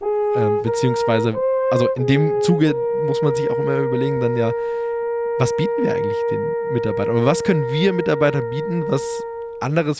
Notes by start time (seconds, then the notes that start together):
0.01 G#4
0.64 A#4
1.33 C5
1.97 G#4
2.65 A#4